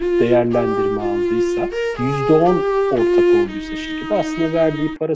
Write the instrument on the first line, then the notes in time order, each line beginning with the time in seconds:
viola
0.00 F4
0.52 G4
1.00 F4
1.72 A#4
1.95 G#4
2.46 G4
2.97 F4
3.47 D#4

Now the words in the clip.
değerlendirme aldıysa %10 ortak olduysa şirkete aslında verdiği para